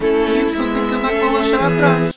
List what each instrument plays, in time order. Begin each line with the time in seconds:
0.00 cello A3, viola C#4, violin E4 A4
0.52 cello G#3, viola B3, violin E5
1.05 cello A3, viola C#4, violin A4
1.57 cello E3, viola B3, violin G#4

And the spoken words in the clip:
e a pessoa tem que andar com a lancheira atrás.